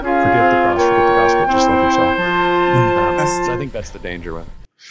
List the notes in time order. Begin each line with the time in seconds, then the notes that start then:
0.00 C#4 F4 G#4 F5
0.37 C4
0.74 A#3 C#5 G5
1.46 C4 E4 C5
2.16 F3 F4 A5